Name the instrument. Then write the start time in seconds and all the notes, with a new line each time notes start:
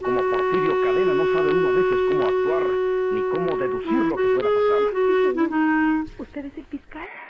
clarinet
0.00 F#4
3.84 E4
4.14 F#4
4.39 G#4
4.91 F#4
5.34 E4
5.48 D#4